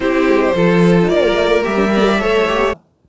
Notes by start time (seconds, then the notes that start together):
0.00 C4 E4 G4 C5
0.54 F3 F4 A4
1.08 A#3 A#4 D5
1.62 G3 G4 E5
1.90 A#4 D5
2.19 A3 A4 C#5
2.47 G4